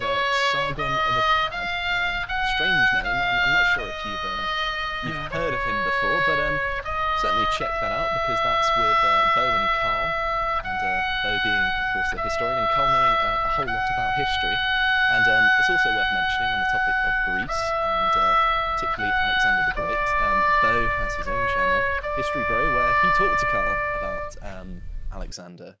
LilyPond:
\new Staff \with { instrumentName = "oboe" } { \time 4/4 \tempo 4 = 79 cis''4 dis''4 f''4 fis''4 | f''4 dis''2 cis''4~ | cis''4 dis''4 e''2~ | e''2 fis''2 |
e''2 fis''2~ | fis''2. e''4~ | e''4 fis''4 d''2 | cis''4 d''2. | }